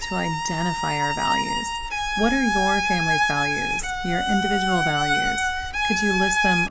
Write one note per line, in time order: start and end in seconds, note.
0.00 1.90 A#5
1.90 3.81 G#5
3.83 5.72 F#5
5.72 6.68 G#5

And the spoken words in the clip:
to identify our values. What are your family's values, your individual values? Could you list them